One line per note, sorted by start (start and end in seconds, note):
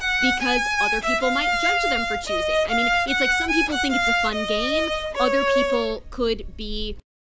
0.00 0.40 F#5
0.40 1.02 G#5
1.02 1.20 E5
1.20 2.24 F5
2.26 2.67 D#5
2.68 3.07 F5
3.07 3.48 F#5
3.48 3.68 G#5
3.71 3.90 F#5
3.90 4.31 F5
4.31 5.14 D#5
5.14 5.97 C#5